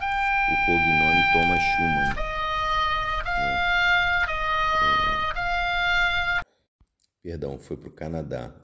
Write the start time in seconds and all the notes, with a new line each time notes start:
0.00 G5
2.16 D#5
3.24 F5
4.27 D#5
5.35 F5